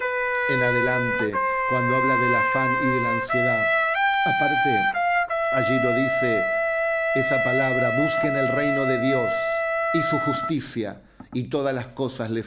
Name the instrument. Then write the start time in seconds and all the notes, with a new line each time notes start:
trumpet
0.00 B4
1.33 C5
3.28 E5
3.94 G5
4.93 F5
5.29 E5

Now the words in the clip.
en adelante, cuando habla del afán y de la ansiedad? Aparte, allí lo dice esa palabra, busquen el reino de Dios y su justicia y todas las cosas les